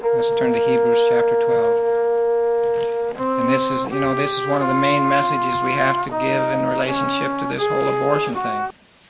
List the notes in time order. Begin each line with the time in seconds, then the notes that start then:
0.00 A#3
3.15 C4
3.90 G4
4.60 F4
6.10 D#4
6.86 C#4
7.57 G#4
8.34 F#4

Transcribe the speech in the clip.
Let's turn to Hebrews chapter 12. And this is, you know, this is one of the main messages we have to give in relationship to this whole abortion thing.